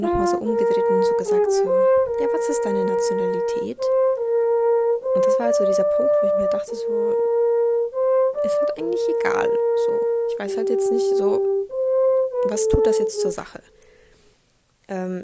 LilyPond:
\new Staff \with { instrumentName = "horn" } { \time 4/4 \tempo 4 = 144 f'4 ais'2 gis'8 g'8 | c''4 ais'2.~ | ais'4 c''4 ais'2 | c''4 d''2. |
ais'2. c''4 | d''4 ais'2.~ | ais'4 g'2. | c''4. b'8 a'4. gis'8 | }